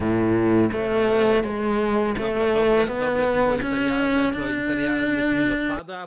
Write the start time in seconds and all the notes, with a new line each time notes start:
0.00 A2
0.72 A3
1.43 G#3
2.17 A3
2.87 B3
3.61 C#4
4.33 D4